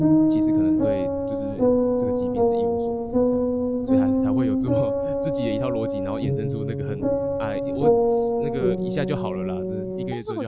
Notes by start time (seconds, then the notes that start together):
0.00 D#4
0.79 C#4
1.59 B3
2.36 A#3
3.12 B3
3.87 C4
4.66 C#4
6.22 C#3
7.02 C#4
7.81 A#3
8.60 F#3